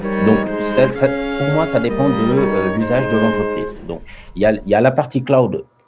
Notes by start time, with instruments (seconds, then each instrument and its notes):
0.00 cello G3, horn D#4 A#4, oboe C#5
0.46 cello G#3, horn G#4, oboe C5
0.91 horn C#4, cello C#4, oboe F5
1.85 cello G3, horn A#3 A#4, oboe D#5
2.30 horn D#4, oboe C#5
2.80 cello G#3, horn G#4, oboe C5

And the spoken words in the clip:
Donc, pour moi, ça dépend de l'usage de l'entreprise. Donc, il y a, la partie cloud